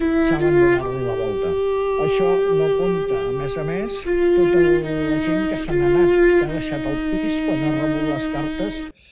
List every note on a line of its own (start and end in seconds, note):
0.00 0.39 E4
0.39 0.80 F4
0.80 4.04 G4
4.05 4.83 F4
4.83 5.64 D#4
5.69 6.47 F4
6.47 8.90 D#4